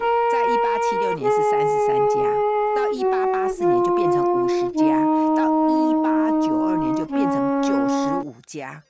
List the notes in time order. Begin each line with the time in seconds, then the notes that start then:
0.00 A#4
1.20 G#4
2.94 F#4
3.54 F4
4.71 D#4
7.06 C#4